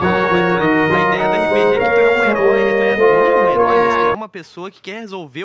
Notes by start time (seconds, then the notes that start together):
0.00 F#3 F#4 A#4 C#5
0.29 F3
0.58 D#3 D#5
0.90 F#3 F4
1.17 D#4 F#5
1.49 G#3 C5
1.74 A#3 A#4 C#5 F5
2.25 G#3
2.34 G3 A#3 D#5
2.96 A3 F4 C5
3.53 A#3 A#4 C#5